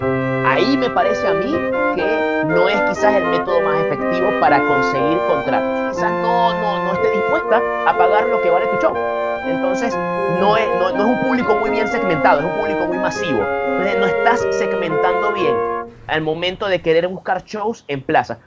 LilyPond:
<<
  \new Staff \with { instrumentName = "trumpet" } { \time 4/4 \tempo 4 = 121 e''2 d''4 dis''8 f''8 | g''4 f''4 dis''4 d''4 | dis''4 f''4 g''2 | a''2 f''4 d''4 |
f''2 g''2 | gis''2 g''4 f''4~ | f''4 g''4 gis''4 f''4~ | f''4 dis''4 f''4 cis''4 | }
  \new Staff \with { instrumentName = "horn" } { \time 4/4 c''2 d''4 c''4 | ais'4 c''8 d''8 g'8 a'8 b'4 | c''8 b'8 a'4 d''4 c''4~ | c''2. ais'4 |
c''2 d''4 c''4~ | c''2~ c''8 ais'8 gis'4 | cis''8 c''8 ais'4 dis''8 c''8 cis''4~ | cis''2 c''4 ais'4 | }
  \new Staff \with { instrumentName = "trombone" } { \time 4/4 g'2.~ g'8 f'8 | dis'4. d'8 dis'8 f'8 g'4~ | g'4 f'2 e'4 | f'1~ |
f'2. e'4 | f'2 dis'4 f'8 dis'8 | cis'4 dis'4. gis'4. | ais'2 f'2 | }
  \new Staff \with { instrumentName = "tuba" } { \time 4/4 c4 c'4 b8 g8 c'8 d'8 | dis'4 a8 b8 c'4 g4 | c'4 d'8 c'8 ais4 c'4 | f2 a4 ais4 |
a2 ais4 c'4 | f8 g8 gis8 ais8 c'4 cis'8 c'8 | ais8 c'8 cis'8 dis'8 c'8 gis8 cis'8 c'8 | ais8 gis8 g4 a4 ais4 | }
>>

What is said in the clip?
Ahí me parece a mí que no es quizás el método más efectivo para conseguir contratos. Quizás no, no, no esté dispuesta a pagar lo que vale tu show. Entonces, no es, no, es un público muy bien segmentado, es un público muy masivo. Entonces no estás segmentando bien al momento de querer buscar shows en plaza.